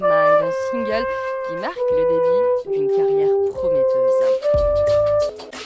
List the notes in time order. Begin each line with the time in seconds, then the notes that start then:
0.01 D5
0.41 C5
1.76 B4
2.66 G4
3.55 C5
4.41 D5